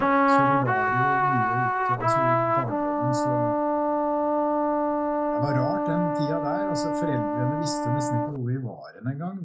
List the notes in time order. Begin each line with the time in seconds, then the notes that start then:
0.00 C#4
0.65 F#4
2.00 E4
2.67 D4